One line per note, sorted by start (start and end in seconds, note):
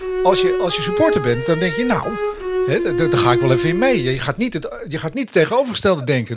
0.00 0.68 F#4
0.68 1.32 G#4
1.32 2.01 A#4
2.03 2.37 G#4
2.40 2.75 F#4
2.76 4.14 F4